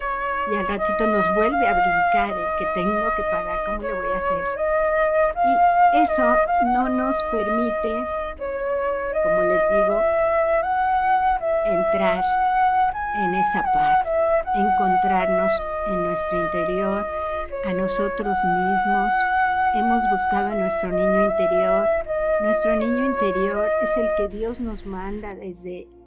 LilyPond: \new Staff \with { instrumentName = "flute" } { \time 4/4 \tempo 4 = 79 cis''4 dis''4 f''4 dis''4~ | dis''4 cis''4 dis''4 f''4 | dis''8 f''16 fis''16 dis''2 cis''4 | dis''4 e''4 fis''4 e''4 |
fis''4 gis''4 fis''8 e''8 fis''4 | e''8 dis''2~ dis''8 cis''4 | fis''2. e''8 dis''8 | e''4 dis''4 cis''4 dis''4 | }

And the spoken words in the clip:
y al ratito nos vuelve a brincar el que tengo que pagar, ¿cómo le voy a hacer? Y eso no nos permite, como les digo, entrar en esa paz, encontrarnos en nuestro interior, a nosotros mismos. Hemos buscado a nuestro niño interior. Nuestro niño interior es el que Dios nos manda desde